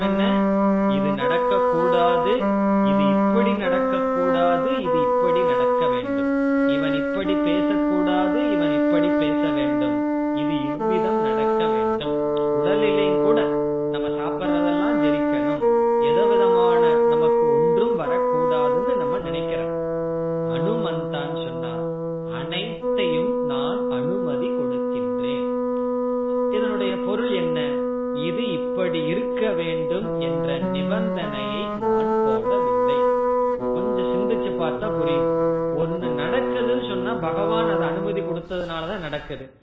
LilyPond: \new Staff \with { instrumentName = "bassoon" } { \time 4/4 \tempo 4 = 50 g4 b4 g4 c'4 | b4 cis'4 d'2~ | d'4 a4 d2 | d'4 ais2 b4 |
e2. b4~ | b1~ | b4 e8 fis8 gis8 a8 b4 | b,4 e4 b,4 e4 | }